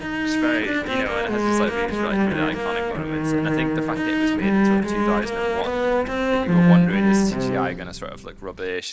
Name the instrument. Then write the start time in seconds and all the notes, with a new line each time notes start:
cello
0.00 D#4
0.65 D4
0.87 C4
1.06 A#3
1.27 G#3
1.68 A#3
1.90 G#3
2.10 G3
2.32 D#3
2.53 A#3
2.96 D#3
3.96 D#4
4.41 G3
4.83 G#3
5.23 A#3
5.64 B3
6.07 C4
6.47 F3
6.92 G3
7.30 C3